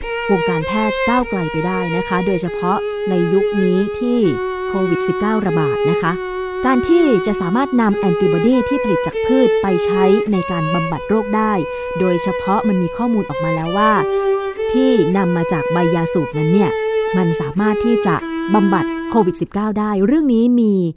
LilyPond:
\new Staff \with { instrumentName = "violin" } { \time 4/4 \tempo 4 = 99 ais'4 c''4 ais'2 | gis'2. fis'4~ | fis'4 gis'4 fis'2~ | fis'4 gis'4 b'4 a'4 |
gis'4 cis''4 b'2~ | b'2 c''8 d''8 g'4 | a'4 b'2 a'4~ | a'4 gis'4 e'2 | }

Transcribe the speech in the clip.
วงการแพทย์ก้าวไกลไปได้นะคะ โดยเฉพาะในยุคนี้ที่ โควิด -19 ระบาดนะคะ การที่จะสามารถนำแอนติบอดีที่ผลิตจากพืชไปใช้ในการบำบัดโรคได้โดยเฉพาะมันมีข้อมูลออกมาแล้วว่าที่นำมาจากใบยาสูบนั้นเนี่ยมันสามารถที่จะ บำบัดโควิด -19 ได้ เรื่องนี้มี